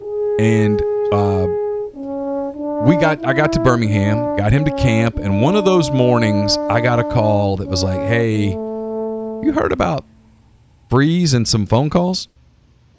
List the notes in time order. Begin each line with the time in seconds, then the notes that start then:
0.00 G#4
1.93 C#4
2.53 D4
3.17 E4
3.82 D4
4.45 C#4
5.13 D4
7.62 C#4
8.31 A3